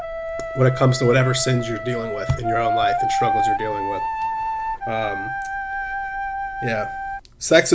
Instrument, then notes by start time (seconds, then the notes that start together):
flute
0.00 E5
2.42 F5
2.97 G5
3.57 A5
4.79 G5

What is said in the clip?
when it comes to whatever sins you're dealing with in your own life and struggles you're dealing with. Um, yeah. Sex